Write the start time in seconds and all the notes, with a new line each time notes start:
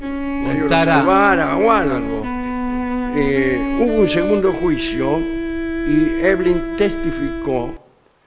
0.00 C#4
2.22 B3
3.33 C#4
3.86 D4
4.44 E4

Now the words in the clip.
medio lo Contara- salvara o algo. Eh, hubo un segundo juicio y Evelyn testificó